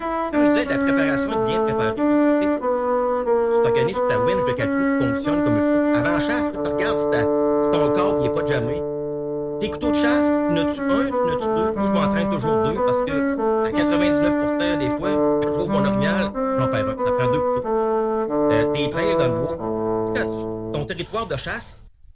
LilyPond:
\new Staff \with { instrumentName = "bassoon" } { \time 4/4 \tempo 4 = 92 e'8 d'8 cis'4 a4 d'4 | b4 ais4 b4 cis'4 | d'2 d2~ | d2. d'4~ |
d'8 cis'8 b8 a8 g4 a8 b8 | cis'8 a8 d'2 d4 | g4 c'4 b4 a4 | d4 e4 a,2 | }